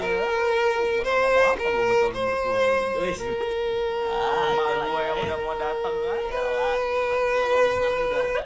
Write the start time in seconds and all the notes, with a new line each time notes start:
0.00 A#4
1.03 C5
1.58 A#4
2.13 C5
3.18 A#4
6.31 B4